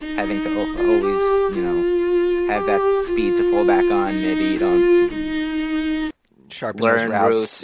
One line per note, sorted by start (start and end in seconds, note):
0.01 0.77 D#4
0.77 1.01 F4
1.01 1.52 G4
1.54 2.54 F4
2.54 3.05 G4
3.07 4.06 F4
4.06 4.57 D#4
4.58 5.09 F4
5.10 6.11 D#4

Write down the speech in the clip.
having to o- always you know have that speed to fall back on. Maybe you don't Sharpen those learn routes.